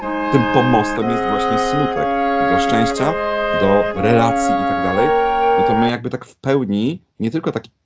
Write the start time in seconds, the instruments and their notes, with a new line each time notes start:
0.00 bassoon G#3, clarinet D#4, oboe C5, flute G#5
0.99 bassoon C4, clarinet G#4, oboe D#5, flute F#5
1.95 bassoon C#4, oboe C#5, flute F5
2.95 bassoon G#3, oboe C5, flute D#5
3.93 bassoon C#4, oboe C#5, flute F5
4.92 bassoon A#3, clarinet A#4, flute G5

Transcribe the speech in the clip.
tym pomostem jest właśnie smutek do szczęścia, do relacji i tak dalej, no to my jakby tak w pełni, nie tylko tak